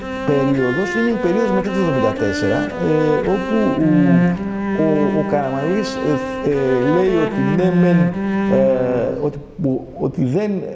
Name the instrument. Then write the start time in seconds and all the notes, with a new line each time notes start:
cello
0.00 C4
0.57 F4
1.11 B3
1.66 C4
2.16 D4
2.70 B3
3.26 C4
3.81 F3
4.35 G3
5.43 C4
6.53 B3
7.05 A3
7.31 G3
7.60 F3
8.12 G3
8.67 C3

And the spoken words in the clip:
περίοδος είναι η περίοδος μετά το 1974, ε, όπου ο, ο, ο Καραμαλής ε, ε, λέει ότι ναι μεν, ε, ότι, ο- ότι δεν